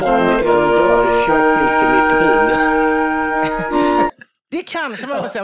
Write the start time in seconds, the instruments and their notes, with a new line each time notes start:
0.00 bassoon A3, clarinet C4, oboe C5, flute F5
0.19 flute D#5
0.42 bassoon A#3, clarinet F4, oboe A#4, flute D5
0.84 bassoon A#2
1.26 bassoon D#3, clarinet D#4, flute G5
1.64 bassoon D#4
2.08 bassoon D#3
3.29 bassoon D#4
3.50 flute G#5
3.68 bassoon D4, clarinet F4, flute A#5